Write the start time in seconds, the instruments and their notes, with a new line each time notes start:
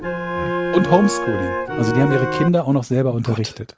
0.00 tuba F3, clarinet F4 G#5, flute C5
0.84 tuba A#3, flute C#5
1.25 flute C5
1.66 tuba D#3, clarinet F#4 F#5, flute A#4
2.09 flute C5